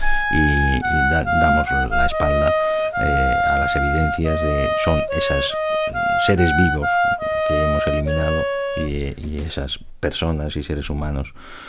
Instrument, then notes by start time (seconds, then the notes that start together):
clarinet
0.00 G#5
0.81 F#5
1.24 F5
1.65 F#5
1.90 F5
2.10 D#5
2.92 F5
4.23 D#5
5.08 C#5
5.49 D#5
5.92 F5
6.36 F#5
6.81 F5
7.18 D#5
8.05 C#5